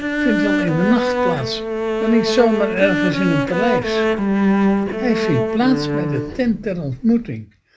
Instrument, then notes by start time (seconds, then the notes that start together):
cello
0.00 D4
0.67 B3
1.38 A3
2.79 D4
3.13 C#4
3.50 B3
3.82 A3
4.17 G3
4.92 A3
5.60 D3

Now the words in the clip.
vindt wel in de nacht plaats, maar niet zomaar ergens in een paleis. Hij vindt plaats bij de tent ter ontmoeting,